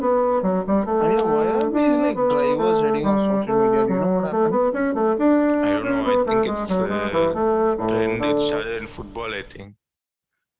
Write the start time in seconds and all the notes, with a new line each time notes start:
0.00 B3
0.42 F#3
0.67 G3
0.85 A3
1.71 D4
2.14 B3
2.56 A3
3.03 G3
3.46 A3
3.88 F#3
4.30 A3
4.50 B3
4.73 C#4
4.94 A3
5.18 D4
5.82 C#4
6.03 B3
6.26 A3
6.46 G#3
6.68 F#3
6.88 G#3
7.12 E3
7.33 A3
7.78 A2
8.18 D3